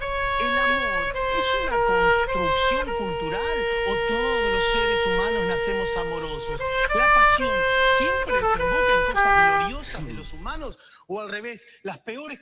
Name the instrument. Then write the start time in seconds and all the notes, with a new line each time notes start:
oboe
0.00 C#5
1.14 C5
1.71 A#4
2.27 C5
2.86 A#4
6.59 C5
6.89 D5
7.39 C5
8.28 B4
8.41 A4
8.58 B4
9.14 G4